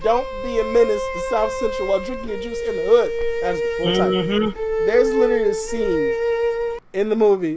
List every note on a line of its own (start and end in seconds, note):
0.00 2.26 C5
2.27 4.53 A#4
4.55 5.67 A4
5.67 6.79 A#4